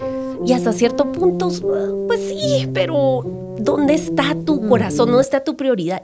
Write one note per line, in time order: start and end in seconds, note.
0.00 0.39 C4
0.39 0.79 F3
0.83 1.19 C4
1.19 1.59 F3
1.61 2.41 G3
2.41 3.22 C3
3.24 3.63 F#3
3.63 3.83 G3
3.84 4.03 F3
4.03 4.44 E3
4.47 4.86 F#3
4.86 5.24 D3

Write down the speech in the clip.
Y hasta cierto punto, pues sí, pero ¿dónde está tu corazón? ¿Dónde está tu prioridad?